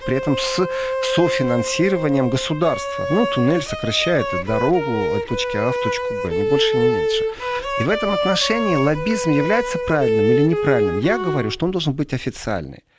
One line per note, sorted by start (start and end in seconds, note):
0.00 2.62 C5
2.62 3.66 C#5
3.66 4.18 D#5
4.18 4.44 C#5
4.46 4.72 B4
4.73 5.25 A#4
5.27 6.29 B4
6.29 7.34 A4
7.38 7.62 B4
7.62 7.88 C#5
7.89 8.39 D5
8.39 8.92 C#5
8.93 9.98 B4
9.98 10.50 A4
10.50 11.03 G#4
11.04 11.57 F#4